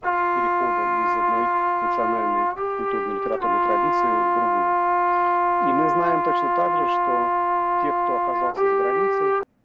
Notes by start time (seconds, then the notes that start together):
0.03 F4
2.56 G4
3.41 F4
8.56 G4